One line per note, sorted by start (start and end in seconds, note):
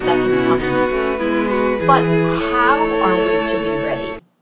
0.00 0.60 B2
0.00 0.30 B3
0.00 0.29 D#4
0.00 0.60 F#4
0.30 0.58 C#4
0.30 0.60 E4
0.58 0.90 B3
0.58 0.88 D#4
0.58 1.19 F#4
0.58 2.38 B4
0.90 1.20 A3
0.90 1.18 C#4
1.18 1.80 G#3
1.18 1.78 B3
1.18 1.48 E4
1.48 1.78 F#4
1.79 2.39 E3
1.79 4.19 E4
1.79 2.38 G#4
2.38 4.19 A3
2.38 4.17 A4
2.38 4.18 C#5